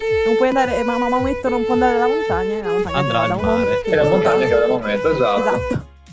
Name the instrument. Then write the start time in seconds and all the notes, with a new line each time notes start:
violin
0.00 A4
0.48 B4
1.45 A4
2.62 G#4
2.87 C#5
3.38 B4
3.83 A4
4.82 B4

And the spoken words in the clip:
non puoi andare, ma ma Maometto non può andare dalla montagna, e la montagna Andrà al da mare. Maometto, È la montagna caso. che va da momento, esatto. Esatto.